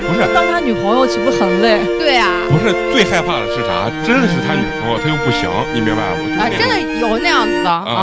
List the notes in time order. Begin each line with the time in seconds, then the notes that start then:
0.00 A3 F4 C5 F5
0.54 A#4 D5
0.60 A#3
2.20 A3 C5 F5
3.31 A#3 A#4 D5
3.86 D#3 D#4 G5
4.15 F3
4.40 G3
4.68 D#3
4.95 A#3 F5
5.24 D4
5.49 D#3 D#4 G5
6.62 D#4
6.87 G#5
7.15 D4 F4 A#5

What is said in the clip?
不是当他女朋友岂不是很累？对啊，不是最害怕的是啥？真的是他女朋友，他又不行，你明白不？就是啊，真的有那样子的啊